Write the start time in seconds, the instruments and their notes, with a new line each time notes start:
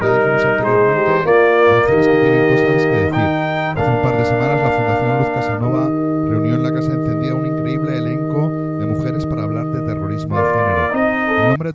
0.00 tuba G3, trombone D#4, trumpet A#4, horn A#4
0.60 tuba G#3, horn G#4, trumpet C5
0.94 horn G4
1.23 trombone A#3, tuba A#3, horn F4, trumpet D5
1.86 tuba D#3, horn G4, trumpet D#5
3.12 trombone D#4, horn A#4, trumpet G5
3.76 tuba A#3, trombone D4, trumpet F5
5.61 tuba D#3, trombone G4, trumpet D#5
10.30 tuba A#3, trombone F4, trumpet D5
10.90 tuba C4, trombone D#4, trumpet D#5
11.26 horn A4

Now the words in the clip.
ya dijimos anteriormente, a mujeres que tienen cosas que decir. Hace un par de semanas la Fundación Luz Casanova reunió en la Casa Encendida un increíble elenco de mujeres para hablar de terrorismo de género. El nombre